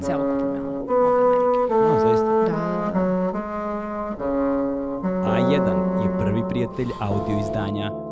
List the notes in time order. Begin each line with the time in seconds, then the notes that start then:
0.00 C#3
0.87 B3
1.68 A3
2.50 G#3
2.93 F#3
3.32 G#3
4.17 C#3
5.02 F#3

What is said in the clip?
celokupnom, jel, obe Amerike. A, zaista? Da, da, da. A1 je prvi prijatelj audio izdanja